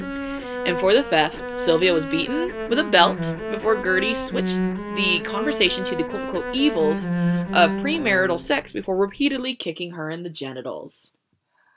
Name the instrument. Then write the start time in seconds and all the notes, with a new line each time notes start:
cello
0.00 C#4
0.42 B3
0.87 A#3
1.38 B3
1.82 C#4
2.26 B3
2.51 A3
2.70 G#3
2.98 F#3
3.17 E3
3.38 A3
3.64 B3
3.86 C4
4.30 F#3
4.75 G#3
5.20 A3
5.67 B3
6.10 C4
6.37 B3
6.57 A3
6.79 G3
7.01 F3
7.46 G3
7.97 C3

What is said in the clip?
And for the theft, Sylvia was beaten with a belt before Gertie switched the conversation to the quote unquote evils of premarital sex before repeatedly kicking her in the genitals.